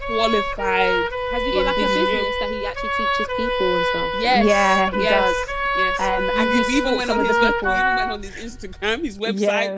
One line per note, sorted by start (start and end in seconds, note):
0.00 0.55 C#5
0.58 1.10 A#4
1.10 2.74 B4
2.75 3.27 C#5
3.27 4.36 B4
4.39 4.92 C#5
4.92 5.46 B4
5.47 6.00 C#5
6.00 7.09 B4
7.10 7.63 A#4
7.63 8.17 F#4